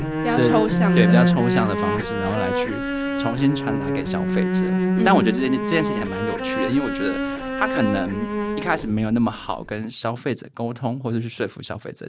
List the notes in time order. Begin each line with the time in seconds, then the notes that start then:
0.00 D#3
0.70 F3
1.38 F#3
1.65 G#3
2.01 A#3
2.34 B3
2.68 C#4
3.38 C#3
4.04 F#3
5.38 G#3
6.06 A#3
6.39 C4
6.72 C#4
7.39 C4
8.10 G#3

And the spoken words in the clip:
比较抽象对比较抽象的方式，然后来去重新传达给消费者。但我觉得这件这件事情还蛮有趣的，因为我觉得它可能。一开始没有那么好跟消费者沟通，或者去说服消费者。